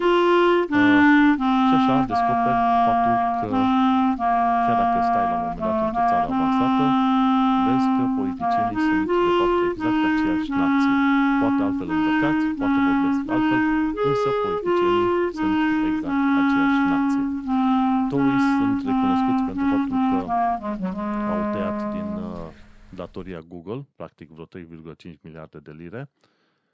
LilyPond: \new Staff \with { instrumentName = "clarinet" } { \time 4/4 \tempo 4 = 86 f'4 d'4 c'4 ais4~ | ais4 c'4 ais2 | a8 ais8 c'2. | ais8 dis'8 f'4 dis'4 cis'4~ |
cis'4 dis'4 cis'4 dis'4 | gis'4 f'4 dis'4 cis'4~ | cis'4 c'4 cis'4 c'4 | cis'8 c'8 ais8 gis16 fis16 gis2 | }